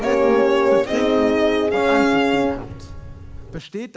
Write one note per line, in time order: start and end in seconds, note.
0.00 0.85 A#3
0.00 0.86 C#4
0.00 0.86 G4
0.00 0.86 C#5
0.85 1.71 C4
0.85 1.70 D#4
0.85 2.58 G#4
0.85 1.70 D#5
1.70 2.56 C#4
1.70 2.56 F5